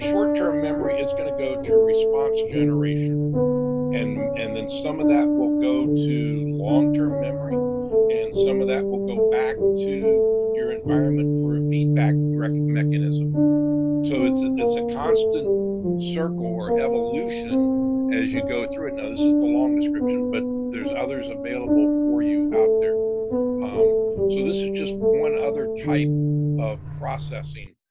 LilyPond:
\new Staff \with { instrumentName = "tuba" } { \time 4/4 \tempo 4 = 72 d'4 cis'4 a4 d4 | b4 cis'4 d'4 d4 | d'8 cis'8 b8 a8 g4 a8 g8 | a4 d2. |
d'4 c'8 ais8 a8 g8 f4 | ais4 c'4 cis'4 d'4 | b4 cis'4 d'4 a4 | b8 a8 g4 a4 d4 | }